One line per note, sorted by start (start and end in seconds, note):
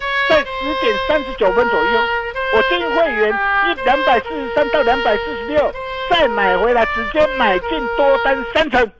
0.00 0.45 C#5
0.45 1.38 C5
1.41 2.34 A#4
2.34 2.79 C5
2.79 3.03 A#4
3.03 3.27 G#4
3.29 3.75 G4
3.76 4.23 C5
4.24 5.73 A#4
5.73 6.20 C5
6.20 6.67 A#4
6.67 7.14 D5
7.15 7.62 C5
7.62 8.54 A#4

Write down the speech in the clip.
在十点三十九分左右，我进会员一两百四十三到两百四十六，再买回来，直接买进多单三成。